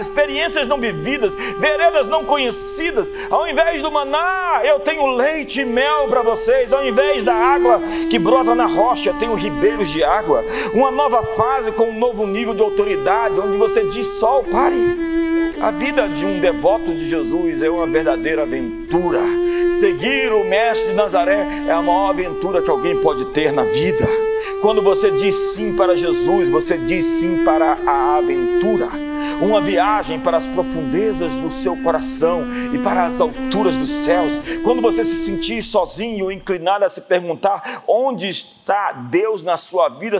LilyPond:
\new Staff \with { instrumentName = "viola" } { \time 4/4 \tempo 4 = 54 g'1~ | g'4 a'4 g'8 f'8 e'4 | d'4 a'2 g'4~ | g'4 f'8 e'8 d'4 e'4~ |
e'4 f'4 a'4 d'4 | g'4 a'4 g'4 f'4 | e'4 f'4 d'4 c'4~ | c'4 b4 c'8 d'8 e'4 | }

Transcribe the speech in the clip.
experiências não vividas, veredas não conhecidas. Ao invés do maná, eu tenho leite e mel para vocês. Ao invés da água que brota na rocha, eu tenho ribeiros de água. Uma nova fase com um novo nível de autoridade, onde você diz: sol, pare a vida de um devoto de Jesus é uma verdadeira aventura. Seguir o Mestre de Nazaré é a maior aventura que alguém pode ter na vida. Quando você diz sim para Jesus, você diz sim para a aventura. Uma viagem para as profundezas do seu coração e para as alturas dos céus. Quando você se sentir sozinho, inclinado a se perguntar onde está Deus na sua vida,